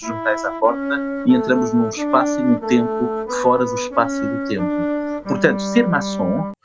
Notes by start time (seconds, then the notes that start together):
0.02 E4
0.63 C#4
1.27 A3
1.96 D4
2.61 A3
3.26 B3
3.90 C#4
4.57 D4
5.24 G3